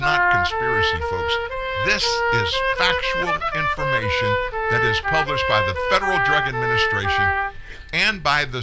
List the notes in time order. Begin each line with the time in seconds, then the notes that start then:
0.00 F4
0.50 A4
1.00 A#4
1.50 C5
2.01 A#4
2.52 C5
2.76 B4
3.02 C5
3.26 D5
3.40 E5
3.51 D5
3.77 C5
4.01 B4
4.52 A4
5.03 G4
5.26 C5
5.74 B4
6.00 G4
6.52 A4
7.02 G4